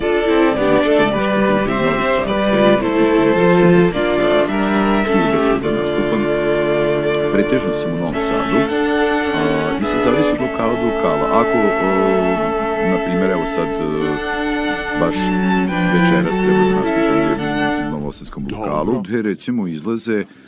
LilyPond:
<<
  \new Staff \with { instrumentName = "violin" } { \time 4/4 \tempo 4 = 107 d''2. e''4 | d''4 c''2 d''4 | e''2 d''2~ | d''2~ d''8 e''4 fis''8~ |
fis''4. e''8 d''8 e''4.~ | e''1~ | e''4 fis''2 a''4 | g''4 a''4 e''4 fis''4 | }
  \new Staff \with { instrumentName = "violin" } { \time 4/4 a'4 g'8 a'8 b'4 c''4 | b'4 a'2 f'4 | ais'4 a'8 g'8 f'2~ | f'2~ f'8 a'4.~ |
a'4. gis'4 a'4.~ | a'1~ | a'1 | b'4 a'2. | }
  \new Staff \with { instrumentName = "viola" } { \time 4/4 f'8 e'8 d'4 g'2~ | g'8 f'8 e'4 f'4 d'4~ | d'4 cis'4 a2~ | a2~ a8 cis'4 d'8~ |
d'4 cis'8 d'4 cis'4.~ | cis'1~ | cis'4 d'2~ d'8 cis'8 | d'8 e'8 fis'4 e'4 d'4 | }
  \new Staff \with { instrumentName = "cello" } { \time 4/4 d'8 c'8 b8 a8 g4 c'4 | g4 a4 f4 ais8 a8 | g4 a4 d2~ | d2~ d8 a4 d'8~ |
d'8 cis'4 b4 a4.~ | a1~ | a4 d'2 fis4 | f4 fis4 cis'4 d'4 | }
>>